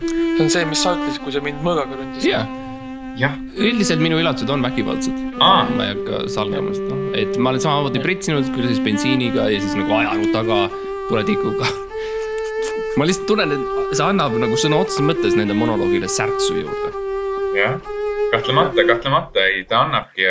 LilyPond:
\new Staff \with { instrumentName = "viola" } { \time 4/4 \tempo 4 = 101 e'4 d'4 c'2~ | c'2 b4 c'4~ | c'4 b4 g2~ | g2 c'4 d'8 c'8 |
d'4 e'8 f'8 g'2 | a'2 g'2 | a'4 g'8 f'8 dis'8 f'8 g'4 | gis'8 g'4. gis'4 g'8 f'8 | }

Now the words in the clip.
see on see, mis sa ütlesid, kui sa mind mõõgaga ründasid yeah jah, üldiselt minu üllatused on vägivaldsed. ma ei hakka salgama seda, et ma olen samamoodi pritsinud, küll siis bensiiniga ja siis nagu ajanud taga tuletikuga ma lihtsalt tunnen, et see annab nagu sõna otseses mõttes nende monoloogile särtsu juurde. jah, kahtlemata, kahtlemata ei, ta annabki,